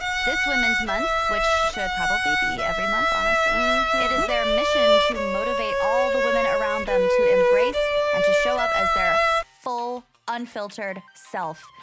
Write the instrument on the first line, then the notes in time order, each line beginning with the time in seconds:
violin
0.00 F#5
0.86 E5
1.73 F#5
2.58 E5
4.28 D5
5.14 C#5
6.86 B4
7.73 D5
8.57 E5